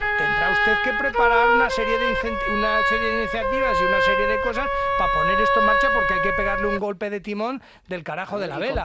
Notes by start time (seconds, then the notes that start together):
0.00 G#4
1.13 A#4
1.68 C5
2.24 C#5
3.40 C5
4.53 C#5